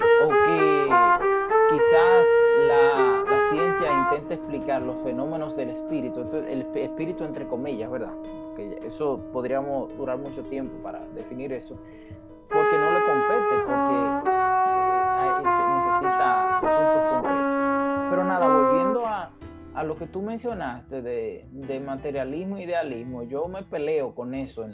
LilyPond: \new Staff \with { instrumentName = "trombone" } { \time 4/4 \tempo 4 = 101 ais'8 gis'8 g'8 f'8 g'8 a'8 ais'4~ | ais'4 g'8 gis'8 g'8 f'8 dis'4~ | dis'1~ | dis'1~ |
dis'1~ | dis'4 gis'2 cis'4 | fis'2 f'4 fis'4 | dis'4 cis'2 c'4 | }